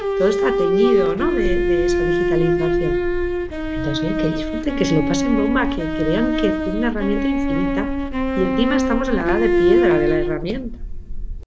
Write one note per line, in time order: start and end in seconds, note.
0.00 1.15 G4
1.18 3.49 F4
3.49 4.65 D#4
4.66 5.77 C#4
5.77 6.93 D#4
6.99 8.11 C#4
8.11 9.25 C4
9.25 10.41 F4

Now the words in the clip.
todo está teñido ¿no? de, esa digitalización. Entonces, oye, que disfruten, que se lo pasen bomba, que, que vean que tiene una herramienta infinita y encima estamos en la edad de piedra de la herramienta.